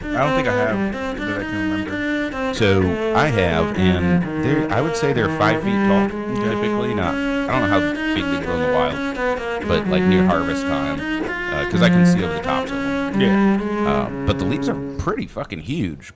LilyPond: \new Staff \with { instrumentName = "cello" } { \time 4/4 \tempo 4 = 128 d'8 c'8 b8 g8 c'8 d'8 dis'4 | d'4 c'8 ais8 a4 ais8 gis8 | fis8 f8 dis4 ais4 dis4 | g4 gis2 cis'4 |
d'4 dis'8 cis'8 b4 cis'8 b8 | ais8 gis8 fis4 cis'4. dis'8 | f'4 f4 ais8 c'8 cis'4 | g4 gis4 cis2 | }